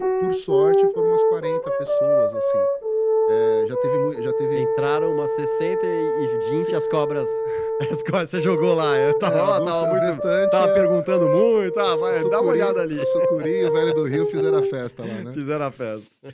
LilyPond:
\new Staff \with { instrumentName = "horn" } { \time 4/4 \tempo 4 = 130 fis'4 g'4 a'4 b'8 cis''8 | d''4 cis''4 a'2 | b'4 a'2.~ | a'1~ |
a'2 ais'4 a'4 | d''4 e''4 d''2 | c''4 ais'2. | c''4 ais'4. gis'8 g'4 | }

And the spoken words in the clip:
por sorte, foram umas 40 pessoas, assim. É, já teve já teve entraram umas 60 e 20 as cobras. As cobras você jogou lá é, tava, é, tava muito restante, tava é... perguntando muito ah, vai, sucuri, dá uma olhada ali. Sucuri e o Velho do Rio fizeram a festa lá né? Fizeram a festa.